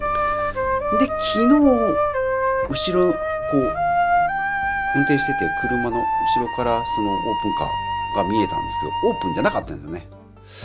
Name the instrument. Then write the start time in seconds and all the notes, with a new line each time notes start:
flute
0.00 D5
0.54 C5
0.80 D5
1.07 D#5
1.62 D5
2.13 C5
2.69 D#5
3.74 F5
4.27 G5
5.90 A5
6.44 A#5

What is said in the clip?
で昨日後ろこう運転してて車の後ろからそのオープンカーが見えたんですけどオープンじゃなかったんですよね。